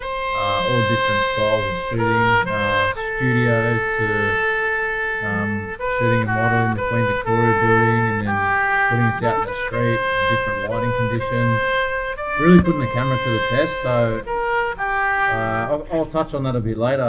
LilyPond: \new Staff \with { instrumentName = "oboe" } { \time 4/4 \tempo 4 = 122 c''1 | ais'4 c''4 a'2~ | a'2.~ a'8. b'16~ | b'8. fis'4 b'4 a'4~ a'16~ |
a'8. g'2 a'8 b'8 c''16~ | c''4.~ c''16 b'4 c''4~ c''16~ | c''8. d''4 c''2~ c''16~ | c''4 ais'4 g'2 | }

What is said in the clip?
uh, all different styles of shooting, uh, studio to um, shooting a model in the Queen Victoria building and then putting us out in the street in different lighting conditions. Really putting the camera to the test. So uh, I'll, I'll touch on that a bit later.